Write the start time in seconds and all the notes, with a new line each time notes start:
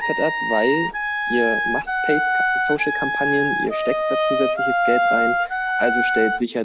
0.00 A#5
0.92 G#5
1.86 F#5
2.77 G#5
3.69 D#5
4.56 F5
5.48 F#5